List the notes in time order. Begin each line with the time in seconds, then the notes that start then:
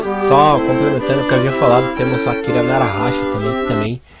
0.00 G3 B3 G4
0.49 A3 C4 E4 C5
0.96 B3 D4 G4 D5
1.26 F4
1.44 C4 E4 G4 E5
1.72 F5
1.95 C#4 A4 G5
2.42 D4 F4 F5
2.90 B3 D4 G4
3.40 C4 E5
3.61 D4